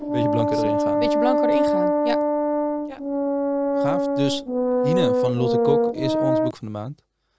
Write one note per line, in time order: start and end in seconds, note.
0.00 2.97 D4
2.97 4.46 C#4
4.46 5.34 B3
5.34 5.93 A#3
5.93 6.51 D#4